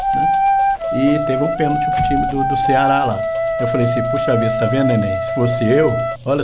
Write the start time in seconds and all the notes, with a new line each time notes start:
0.00 G5
0.78 E5
1.55 F#5
2.33 G5
3.10 E5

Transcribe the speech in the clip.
né? E teve um pênalti pro time do, do Ceará lá. Eu falei assim, puxa vida, você tá vendo, neném? Se fosse eu, olha